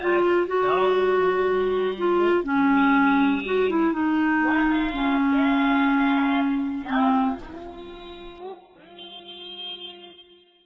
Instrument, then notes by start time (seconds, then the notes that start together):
clarinet
0.00 F4
0.46 F#4
1.98 F4
2.43 C#4
3.45 F#4
3.69 E4
3.92 D#4
4.92 C#4
6.86 C4